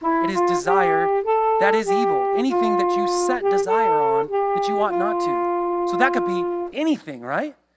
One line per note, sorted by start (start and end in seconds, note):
0.01 0.31 E4
0.31 0.62 F4
0.64 1.23 G4
1.23 1.83 A4
1.83 2.44 G4
2.46 3.38 F4
3.39 3.65 G4
3.65 4.26 A4
4.27 4.85 G4
4.85 6.69 F4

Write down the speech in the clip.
It is desire that is evil. Anything that you set desire on that you ought not to. So that could be anything, right?